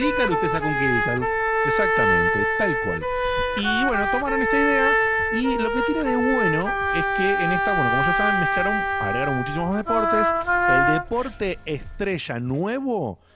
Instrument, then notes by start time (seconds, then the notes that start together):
oboe
0.00 B4
0.30 A4
0.60 G#4
1.20 A4
3.01 B4
3.63 F#4
3.91 G4
4.26 A4
5.43 A#4
6.04 A4
6.64 G4
9.85 E4
10.44 F4